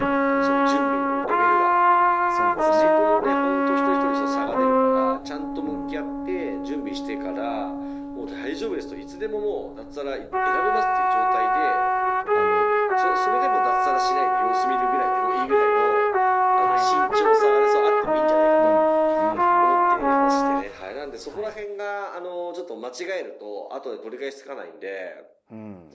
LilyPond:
\new Staff \with { instrumentName = "trombone" } { \time 4/4 \tempo 4 = 93 cis'2 f'2 | dis'4 cis'2 c'4 | cis'1~ | cis'1 |
fis'2. gis'4 | fis'1 | gis'4 fis'4. gis'16 a'16 gis'4 | dis'2 f'4 cis'4 | }